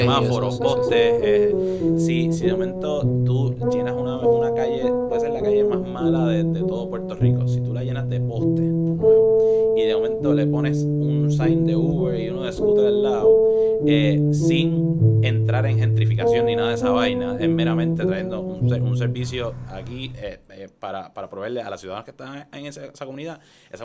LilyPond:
\new Staff \with { instrumentName = "tuba" } { \time 4/4 \tempo 4 = 100 b,4 b8 ais8 gis8 fis8 e4 | fis4 b,4 b4 ais4 | b8 ais8 gis8 fis8 e4 fis4 | b,2 e4 a4~ |
a4 d2 e4 | fis4 gis4 a4 d4 | e4 a,2 ais4 | b4 e4 fis4 b,4 | }